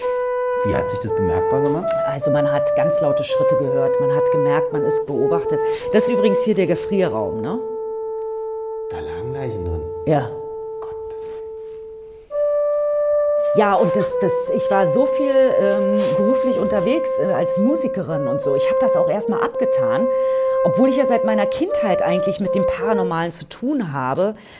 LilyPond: \new Staff \with { instrumentName = "horn" } { \time 4/4 \tempo 4 = 83 b'4. a'4 e''8 d''4~ | d''8 c''8 b'4. a'8 gis'8 a'8 | b'4 a'2.~ | a'1~ |
a'4 d''2 c''8 b'8 | c''1~ | c''4 cis''8 c''4 ais'8 c''4~ | c''2 d''4 c''8 ais'8 | }